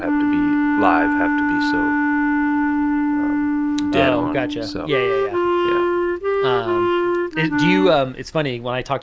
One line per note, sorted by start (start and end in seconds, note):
0.00 4.85 D4
4.88 5.30 G4
5.30 6.18 F4
6.20 6.63 G4
6.63 7.29 F4
7.31 7.47 D#4
7.47 7.91 D4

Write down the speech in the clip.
have to be live, have to be so um, dead oh, on. gotcha. So Yeah, yeah, yeah. yeah. Um, it, do you? Um, it's funny when I talked